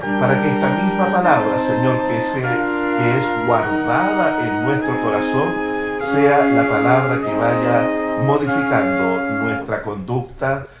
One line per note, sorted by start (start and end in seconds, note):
0.00 1.22 G3
0.00 1.19 D4
0.00 1.21 A#4
0.00 1.20 G5
1.19 2.42 C4
1.19 2.39 D#4
1.19 2.41 C5
1.19 2.42 A5
2.41 3.60 D4
2.41 3.64 F4
2.41 4.79 A#4
2.41 3.61 F5
3.60 4.80 D#4
3.60 6.02 D#4
3.60 4.81 F#5
4.79 6.01 C4
4.79 9.59 G#4
4.79 6.00 G#5
6.00 7.22 C#4
6.00 7.24 C#4
6.00 7.20 F5
7.21 8.40 C4
7.21 8.41 D#4
7.21 8.41 D#5
8.40 9.60 C#4
8.40 9.61 C#4
8.40 9.66 F5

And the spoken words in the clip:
para que esta misma palabra, Señor, que, se, que es guardada en nuestro corazón, sea la palabra que vaya modificando nuestra conducta,